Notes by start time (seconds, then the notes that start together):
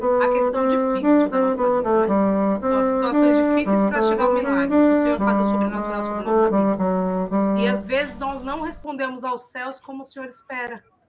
0.00 B3
0.53 C4
1.02 D4
1.31 C4
1.56 B3
1.83 A3
2.07 G3
2.61 C4
3.11 D4
3.65 G3
3.93 A3
4.16 B3
4.41 C#4
4.69 D4
5.18 G3
5.73 G#3
6.24 A3
6.50 G3
6.77 F#3
7.29 G3